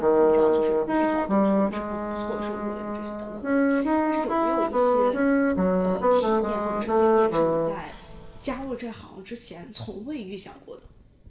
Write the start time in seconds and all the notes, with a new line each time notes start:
0.00 D#3
0.86 D#4
1.28 G3
1.70 G#3
3.42 C#4
3.84 D#4
4.28 E4
4.71 B3
5.13 C#4
5.56 F#3
6.00 B3
6.21 A3
6.41 G#3
6.87 A3
7.31 E3